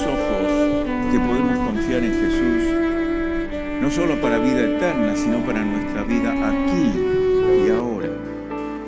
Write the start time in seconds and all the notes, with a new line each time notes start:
0.00 D4
0.85 B3
1.75 E4
3.49 D4
6.08 C#4
6.94 F#4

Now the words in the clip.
ojos que podemos confiar en Jesús, no solo para vida eterna, sino para nuestra vida aquí y ahora.